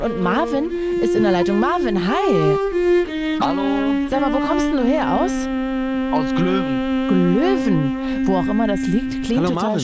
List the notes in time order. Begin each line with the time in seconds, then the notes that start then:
0.02 A#3
0.70 F4
2.06 G4
2.71 F4
3.07 D#4
3.41 C#4
4.12 D4
4.77 C4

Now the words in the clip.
Und Marvin ist in der Leitung. Marvin, hi. Hallo, Sag mal, wo kommst du her aus? aus Glöwen. Glöwen, wo auch immer das liegt, klingt Hallo, total Marvin.